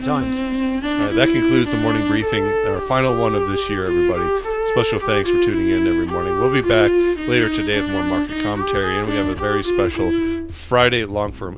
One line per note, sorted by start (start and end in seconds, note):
0.00 0.82 C4
0.82 1.09 D4
1.10 1.64 E4
1.64 2.20 D4
2.21 2.75 A4
2.75 3.86 G4
3.87 4.14 F4
4.14 4.41 G4
4.44 4.99 A4
5.00 5.25 G4
5.25 5.51 F4
5.51 6.06 E4
6.09 6.63 G4
6.63 7.16 F4
7.16 7.71 D#4
7.73 8.28 D4
8.28 8.55 D#4
8.55 8.82 G4
8.82 9.07 G#4
9.07 9.34 D4
9.38 9.64 G4
9.64 9.92 F4
9.95 10.50 E4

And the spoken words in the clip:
times. All right, that concludes the morning briefing, our final one of this year, everybody. Special thanks for tuning in every morning. We'll be back later today with more market commentary, and we have a very special Friday long form